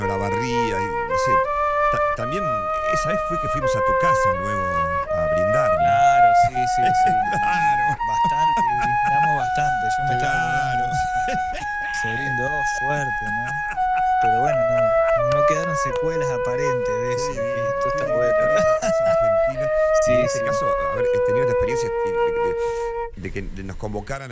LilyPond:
\new Staff \with { instrumentName = "flute" } { \time 4/4 \tempo 4 = 83 ais'4. c''8 d''4 dis''4~ | dis''4 c''4 cis''4 dis''4 | f''4 fis''4 gis''4 ais''4 | gis''4 fis''2. |
gis''2. fis''4 | e''4 d''8 cis''8 b'2 | cis''4 dis''4 e''4 dis''4 | cis''4 b'4 ais'2 | }